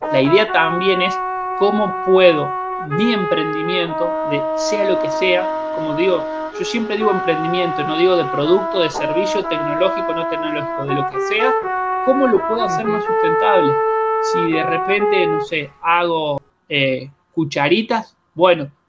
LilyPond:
\new Staff \with { instrumentName = "trombone" } { \time 4/4 \tempo 4 = 124 dis'8 e'8 fis'2.~ | fis'2 gis'2 | dis'1~ | dis'4. gis'4 fis'4.~ |
fis'4. e'4 dis'4 e'8~ | e'2~ e'8 fis'8 g'8 a'8 | fis'4. e'8 fis'8 gis'8 a'4~ | a'2 fis'4 gis'4 | }